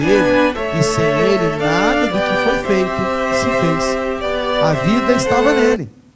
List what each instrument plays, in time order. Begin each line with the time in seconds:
0.00 cello B3, viola D4, violin G#5
0.07 violin B4
0.54 cello A3, viola A4, violin C#5 E5
1.59 cello D4, violin D5 F5
2.10 cello B3, viola G4, violin G5
2.61 cello C4, violin C5 E5
4.19 cello B3, violin D5
4.72 cello C4, violin C5 E5
5.24 cello A3, viola A4, violin F#5